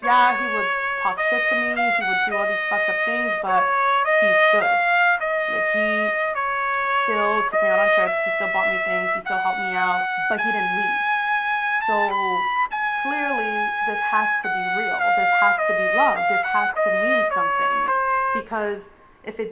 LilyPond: \new Staff \with { instrumentName = "trumpet" } { \time 4/4 \tempo 4 = 104 cis''2 dis''4 f''8 fis''8 | dis''2 cis''4 dis''4 | f''4 dis''2 cis''4~ | cis''4 dis''4 e''2 |
fis''2 gis''2~ | gis''8 a''8 b''4 gis''2~ | gis''4 fis''4 f''4 dis''4 | f''8 fis''8 dis''4 cis''4 c''4 | }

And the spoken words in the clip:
yeah, he would talk shit to me. He would do all these fucked up things, but he stood. Like he still took me out on trips. He still bought me things. He still helped me out, but he didn't leave. So clearly, this has to be real. This has to be love. This has to mean something. Because if it